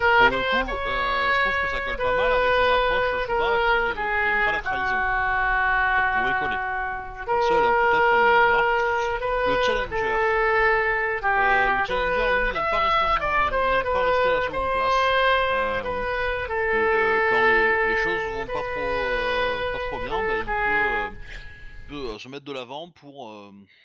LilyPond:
\new Staff \with { instrumentName = "oboe" } { \time 4/4 \tempo 4 = 91 ais'8 c''8 cis''2 b'4~ | b'4 ais'4 gis'4 fis'4~ | fis'2. ais'4~ | ais'2 b'4 a'4~ |
a'4 g'4 b'4 e''4 | d''8 c''8 b'4 c''2 | b'4 a'2. | b'2~ b'8 a'8 gis'4 | }